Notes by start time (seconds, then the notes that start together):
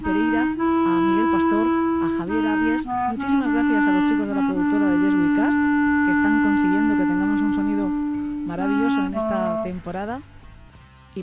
0.00 D#4
0.56 E4
2.25 D#4
2.83 B3
3.16 C#4
3.42 D4
4.27 C#4
4.52 D4
8.56 C#4
9.11 A3